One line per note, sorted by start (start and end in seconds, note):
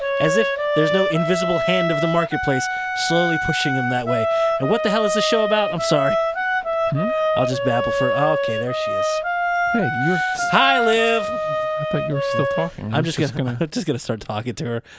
0.00 0.57 C#5
0.57 1.13 D5
1.13 2.28 E5
2.30 4.03 F#5
4.05 4.60 E5
4.60 5.75 D#5
5.76 6.34 E5
6.34 6.63 F#5
6.63 6.92 E5
6.94 7.51 D#5
7.51 8.65 C#5
8.65 9.23 D#5
9.23 9.80 F5
9.81 10.37 F#5
10.37 10.94 F5
10.96 12.11 D#5
12.11 12.69 C#5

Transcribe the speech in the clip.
as if there's no invisible hand of the marketplace slowly pushing them that way and what the hell is this show about i'm sorry hmm? i'll just babble for okay there she is Hey, you're. hi liv I thought you were still talking. I I'm was just gonna, I'm just gonna start talking to her